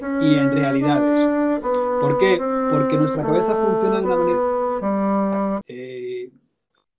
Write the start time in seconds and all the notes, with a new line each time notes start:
0.00 C#4
0.79 D4
1.62 B3
2.38 C4
3.22 A3
4.03 B3
4.80 G3